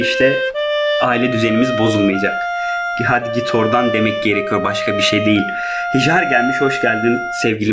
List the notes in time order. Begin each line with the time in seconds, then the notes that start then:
0.00 C5
0.54 D5
1.08 D#5
2.12 F5
3.20 D5
4.31 D#5
5.35 F5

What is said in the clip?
işte aile düzenimiz bozulmayacak. Hadi git oradan demek gerekiyor. Başka bir şey değil. Hicar gelmiş. Hoş geldin sevgili